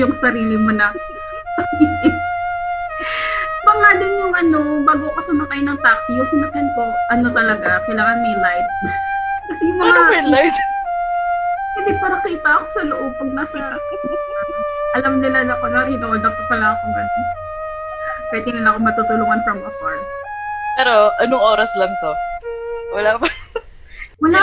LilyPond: \new Staff \with { instrumentName = "flute" } { \time 4/4 \tempo 4 = 83 dis''2 f''2 | dis''4 f''4 cis''2 | dis''4 f''4 dis''4 f''4 | g''4 gis''4 g''4 f''4 |
g''4 dis''2 d''4~ | d''2 dis''4 f''4 | dis''2 f''4 cis''4 | gis''4 f''2 ais'4 | }